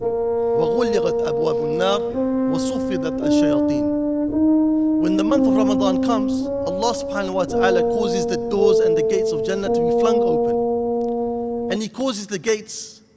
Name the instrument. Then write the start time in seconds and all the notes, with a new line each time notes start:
tuba
0.00 A#3
2.13 C4
3.21 D4
4.31 D#4
5.35 C4
6.40 C#4
7.50 A#3
8.55 A3
9.65 A#3